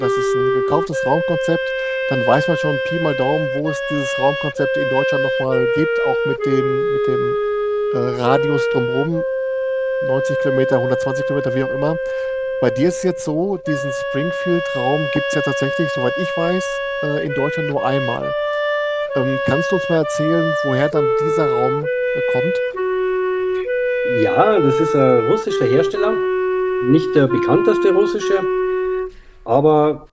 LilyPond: \new Staff \with { instrumentName = "clarinet" } { \time 4/4 \tempo 4 = 66 g'4 c''2. | cis''4 c''4 ais'4 gis'4~ | gis'4 ais'4 c''2~ | c''2. cis''4~ |
cis''2. b'8 cis''8 | d''4 cis''4 d''4 a'4 | b'4 fis'4 b'4 a'4 | g'8 fis'4. f'4 fis'4 | }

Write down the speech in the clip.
das ist ein gekauftes Raumkonzept, dann weiß man schon Pi mal Daumen, wo es dieses Raumkonzept in Deutschland nochmal gibt, auch mit dem, mit dem äh, Radius drumherum, 90 Kilometer, 120 Kilometer, wie auch immer. Bei dir ist es jetzt so, diesen Springfield-Raum gibt es ja tatsächlich, soweit ich weiß, äh, in Deutschland nur einmal. Ähm, kannst du uns mal erzählen, woher dann dieser Raum äh, kommt? Ja, das ist ein russischer Hersteller, nicht der bekannteste russische, aber